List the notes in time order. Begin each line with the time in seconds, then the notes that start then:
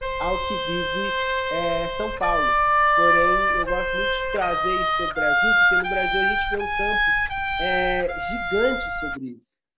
0.01 C5
2.21 D5
3.66 C5
4.40 D#5
5.15 F5
5.83 G5
6.59 G#5
7.29 G5
8.08 F5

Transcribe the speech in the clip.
ao que vive é, São Paulo. Porém, eu gosto muito de trazer isso sobre o Brasil, porque no Brasil a gente vê um campo é, gigante sobre isso.